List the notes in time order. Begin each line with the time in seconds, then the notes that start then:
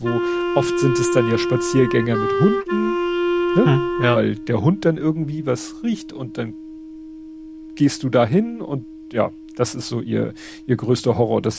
0.03 F4
2.10 G4
2.66 F4
4.19 D#4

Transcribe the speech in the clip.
wo, oft sind es dann ja Spaziergänger mit Hunden, ne? Hm, ja. weil der Hund dann irgendwie was riecht und dann gehst du dahin und ja, Das ist so ihr, ihr größter Horror, dass